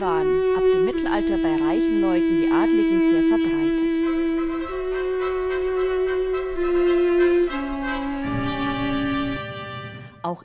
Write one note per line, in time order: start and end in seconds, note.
0.00 0.92 F#4
0.92 4.67 E4
4.68 6.55 F#4
6.55 7.49 F4
7.50 9.37 C#4